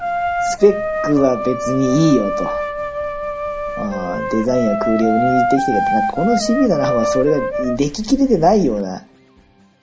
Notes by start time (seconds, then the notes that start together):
0.00 F5
0.58 D#5
1.14 D5
3.90 C5
4.46 E5
5.01 F5
5.56 G5
6.14 F5
6.40 D#5
6.68 D5
7.25 C5
7.51 D5
7.63 D#5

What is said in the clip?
スペックは別にいいよと。あーデザインや空冷を売りにできてるけど、なんかこの CB7 班はそれができきれてないような